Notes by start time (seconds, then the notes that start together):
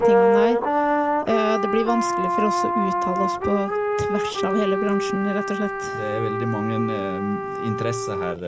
0.00 A#3
0.64 D4
1.26 G4
1.86 F4
3.40 G4
3.70 G#4
4.34 G4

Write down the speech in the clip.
de tingene der. Det blir vanskelig for oss å uttale oss på tvers av hele bransjen, rett og slett. Det er veldig mange eh, interesser her,